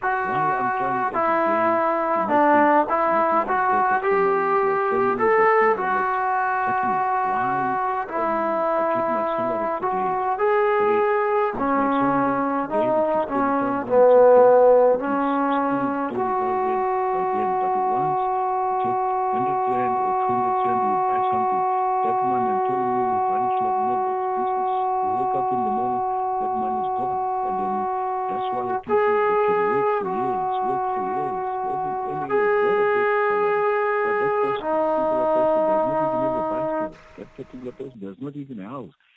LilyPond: \new Staff \with { instrumentName = "trombone" } { \time 4/4 \tempo 4 = 52 fis'4 e'4 d'8 e'8 fis'8 g'8~ | g'8 a'8 fis'2 e'4~ | e'8 fis'8 gis'4 cis'4 dis'8 cis'8 | b4 cis'4 fis'2~ |
fis'1~ | fis'1~ | fis'4 gis'4 fis'2 | gis'2 dis'2 | }